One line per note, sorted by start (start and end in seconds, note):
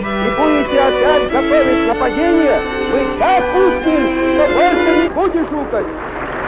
0.00 0.32 G3
0.00 0.64 G4
0.00 1.27 B4
0.00 0.67 E5
0.32 0.64 A3
0.64 1.28 B3
0.64 1.27 F#4
0.64 1.29 D5
1.28 1.90 C#4
1.28 1.92 E4
1.28 3.16 A4
1.28 1.92 E5
1.90 2.53 D4
1.90 3.82 D4
1.90 3.19 F#5
2.55 3.18 C4
3.16 3.82 B3
3.16 3.79 B4
3.16 4.45 G5
3.82 4.45 C4
3.82 4.45 E4
3.82 4.73 C5
4.45 5.08 D4
4.45 5.08 F4
4.45 5.08 F5
4.73 5.05 B4